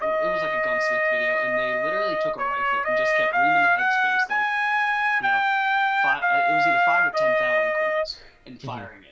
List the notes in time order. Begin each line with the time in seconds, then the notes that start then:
0.00 D#5
2.37 C#5
2.84 D#5
3.32 F5
3.77 F#5
4.28 G#5
5.22 G5
6.21 F5
7.13 D#5